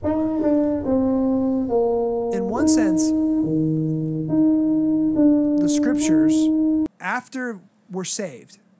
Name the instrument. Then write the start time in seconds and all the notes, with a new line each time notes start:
tuba
0.03 D#4
0.41 D4
0.85 C4
1.68 A#3
2.58 D#4
3.43 D#3
4.28 D#4
5.15 D4
6.00 D#4